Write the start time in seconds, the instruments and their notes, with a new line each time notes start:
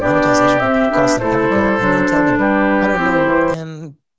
0.00 bassoon B3, clarinet D4, oboe G4, flute D5
0.59 bassoon C4, clarinet C4, flute E5
0.89 bassoon B3, clarinet D4
1.18 bassoon A3, clarinet E4, oboe A4, flute C5
1.49 bassoon G3
1.80 bassoon F#3, clarinet D4
2.10 bassoon D3
2.37 bassoon G3, oboe G4, flute B4
2.96 bassoon C4, clarinet E4, flute C5
3.26 bassoon E3